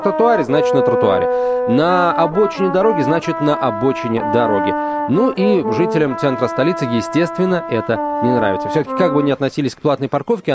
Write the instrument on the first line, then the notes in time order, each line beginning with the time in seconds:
trombone
0.00 D#4
0.47 B3
1.85 C#4
2.08 D4
2.33 E4
2.55 C#4
2.79 D4
3.22 E4
4.19 D4
5.12 C4
5.36 B3
5.60 A3
6.07 E4
7.92 D4
8.85 C4